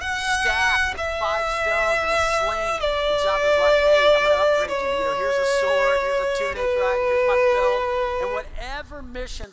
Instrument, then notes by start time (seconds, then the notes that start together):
violin
0.00 F#5
0.97 E5
2.80 D5
4.67 C#5
6.55 B4